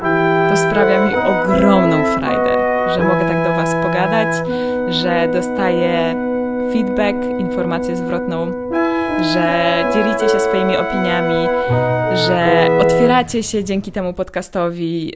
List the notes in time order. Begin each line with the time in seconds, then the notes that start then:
0.00 E3 E4 G4 G5
0.72 A3 C5 F#5
1.10 B3 D#4 B4
1.47 C4 E4 E5
1.81 A4
2.22 B3 F#4 B4 D#5
2.98 E3 E4 G#5
4.46 B3 D#4 F#5
8.70 E4 G#5
9.08 D#4
9.44 C#4 C#5
9.82 B3
10.18 A3 F#5
10.91 B3 B4
11.68 B2 D#4
12.03 A4
12.40 E3 B3 G#4 E5